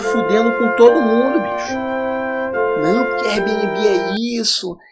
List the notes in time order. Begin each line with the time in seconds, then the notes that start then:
0.00 A3 F4 C5 F5
0.83 A#3 D5 G5
1.68 C4 E4 C5
2.52 A3 F4 F5
3.34 G3 E4 A#4 G5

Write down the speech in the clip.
fudendo com todo mundo, bicho. Não, porque Airbnb é isso,